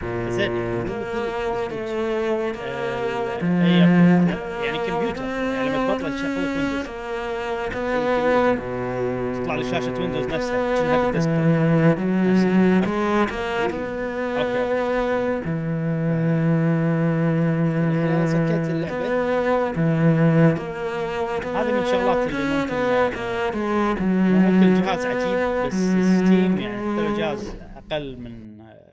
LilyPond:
\new Staff \with { instrumentName = "cello" } { \time 4/4 \tempo 4 = 70 ais,4 ais4 a4 ais4 | f4 ais4 c'4 cis'4 | ais4 b4 b,2 | b4 e4 fis4 gis8 ais8 |
b2 e2~ | e2 b4 e4 | ais4 b4 cis'8 b8 ais8 gis8 | fis4 b4 fis4 gis4 | }